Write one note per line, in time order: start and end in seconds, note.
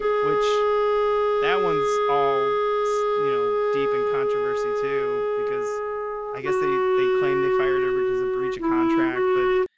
0.00 6.42 G#4
6.43 8.57 F#4
8.59 9.11 E4
9.11 9.65 F#4